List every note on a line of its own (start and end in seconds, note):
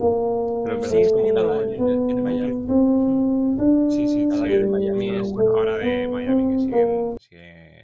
0.00 0.89 A#3
0.89 1.78 A3
1.78 2.67 B3
2.68 3.58 C4
3.58 4.47 D4
4.47 5.36 G3
5.37 5.81 A3
5.81 6.26 B3
6.26 6.71 C4
6.72 7.16 A#3